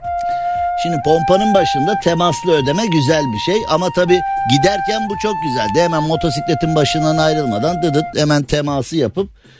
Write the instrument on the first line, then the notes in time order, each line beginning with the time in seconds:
flute
0.00 F5
1.01 G5
2.03 A#5
4.06 G5
5.06 A5
6.11 F5